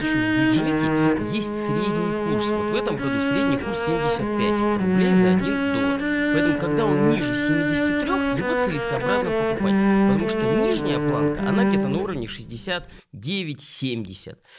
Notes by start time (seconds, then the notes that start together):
0.00 D#4
0.56 D#3
1.18 G#3
2.98 C#4
3.62 A#3
4.19 G#3
4.79 F#3
5.40 C#4
5.99 D4
6.58 D3
7.18 D4
8.07 C#4
8.40 B3
8.71 A#3
9.00 B3
9.25 A3
9.59 G3
10.19 A3
10.76 D3
11.38 G3